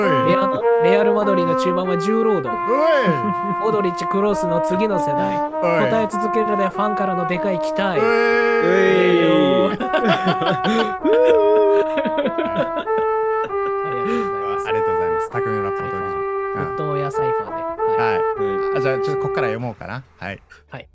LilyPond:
\new Staff \with { instrumentName = "trombone" } { \time 4/4 \tempo 4 = 98 c'4 ais4 c'4 g'4 | f'2. dis'4 | d'4 dis'4 f'4 fis'4 | dis'4 gis'2. |
fis'2 dis'2 | e'4 a'4 g'2 | a'4 g'2. | a'8 e'8 a'4 g'2 | }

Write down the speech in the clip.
レアのレアル・マドリーの中盤は重労働。モドリッチ・クロースの次の世代。答え続けるでファンからのでかい期待。ありがとうございます。あありがとうございます。匠のラップをお届けします。フットオンやサイファーで。はい。はい。はい。あじゃあ、ちょっとここから読もうかな。はい。はい。